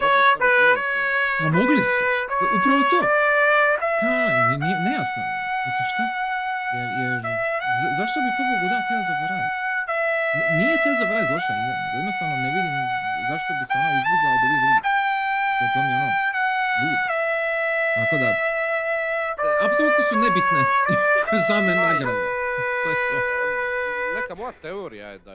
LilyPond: \new Staff \with { instrumentName = "trumpet" } { \time 4/4 \tempo 4 = 79 cis''8 b'8 cis''4 b'4 cis''4 | d''4 e''4 fis''2~ | fis''4. e''8 fis''2~ | fis''4 e''2 fis''4~ |
fis''2 g''8 a''4 g''8~ | g''4. fis''4 e''4.~ | e''4. d''4 cis''4 d''8 | e''4 b'2. | }